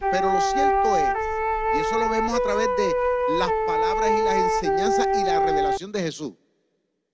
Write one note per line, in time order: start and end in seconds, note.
0.01 1.14 G4
1.14 2.29 A4
2.31 3.46 B4
3.46 4.62 A4
4.63 5.77 G4